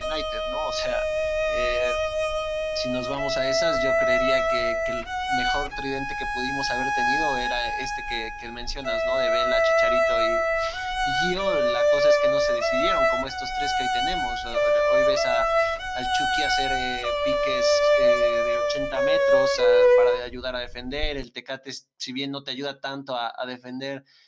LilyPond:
\new Staff \with { instrumentName = "violin" } { \time 4/4 \tempo 4 = 95 dis''1~ | dis''4 e''2. | fis''4 gis''2.~ | gis''2 e''2~ |
e''4 fis''4 d''2 | e''4 fis''2 d''4 | e''4 fis''2 d''4~ | d''2 cis''4 b'4 | }